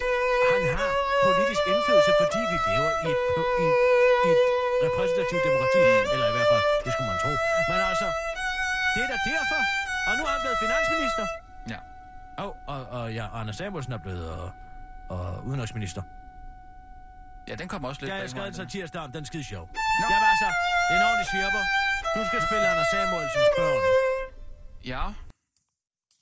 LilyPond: \new Staff \with { instrumentName = "violin" } { \time 4/4 \tempo 4 = 79 b'4 cis''4 d''4 e''4 | b'2. c''4 | d''4 e''2 fis''4 | g''4 fis''8 e''4. fis''4~ |
fis''1~ | fis''1~ | fis''2 a''4 f''4 | g''4 e''4.~ e''16 d''16 c''4 | }